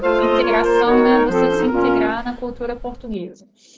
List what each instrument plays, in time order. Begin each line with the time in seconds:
0.00 bassoon A3, clarinet F4, saxophone C5, oboe F5
0.21 oboe D#5
0.42 bassoon A#3, saxophone A#4, oboe C#5
0.63 oboe C5
0.84 bassoon D#3, clarinet F#4, oboe C#5
1.07 clarinet D#4
1.26 bassoon F3, clarinet C4, saxophone A4, oboe C5
1.50 clarinet C#4
1.56 clarinet D#4
1.66 bassoon A#2, clarinet C#4, saxophone F4, oboe A#4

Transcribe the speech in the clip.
integração, né? Você se integrar na cultura portuguesa.